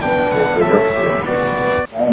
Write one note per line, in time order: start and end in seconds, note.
0.00 0.61 B3
0.00 0.61 D4
0.00 0.60 B4
0.00 0.31 G5
0.31 0.60 F#5
0.60 1.24 A3
0.60 0.92 A4
0.60 1.22 C#5
0.60 1.23 E5
0.94 1.25 G4
1.25 1.86 B3
1.25 1.86 F#4
1.25 1.86 B4
1.25 1.86 D5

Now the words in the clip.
le.